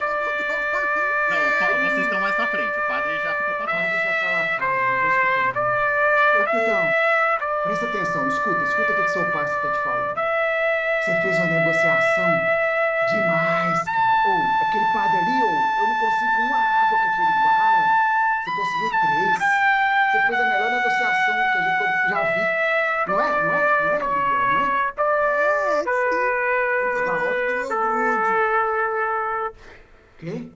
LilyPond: \new Staff \with { instrumentName = "trumpet" } { \time 4/4 \tempo 4 = 65 d''1 | e''4 c''4 d''4 e''4 | d''2. e''4~ | e''2. a''4~ |
a''1 | b''8 a''8 g''4 fis''2 | e''4 d''4 cis''4 d''4 | b'2 a'2 | }